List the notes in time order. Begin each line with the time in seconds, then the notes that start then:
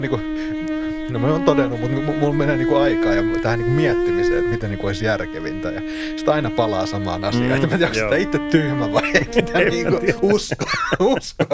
0.00 D#4
1.14 C#4
1.73 D#4
2.30 E4
3.45 F4
4.62 D#4
8.08 D4
9.26 A#3